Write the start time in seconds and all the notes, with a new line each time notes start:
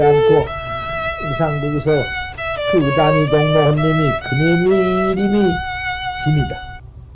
0.00 A4
0.46 E5
1.86 F#5
2.37 E5
2.56 D5
2.80 C#5
3.27 D5
3.77 E5
4.20 F#5
4.70 E5
5.16 F#5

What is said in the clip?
않고 항상 거기서 그 의단이 동로한 놈이 그놈의 이름이 진이다.